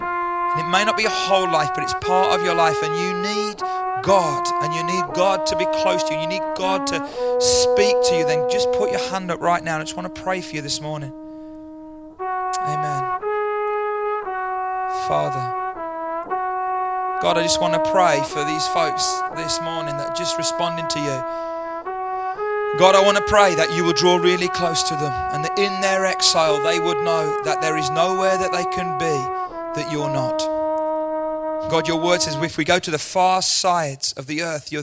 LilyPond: \new Staff \with { instrumentName = "trombone" } { \time 4/4 \tempo 4 = 59 f'4 fis'4 gis'4. fis'8 | f'4 dis'4. cis'8 b4~ | b4 dis'2. | fis'4 gis'4 fis'4. e'8 |
fis'4 dis'4 fis'4 e'4~ | e'4. fis'8 gis'2 | fis'2 gis'4 fis'4~ | fis'4 e'8 dis'2~ dis'8 | }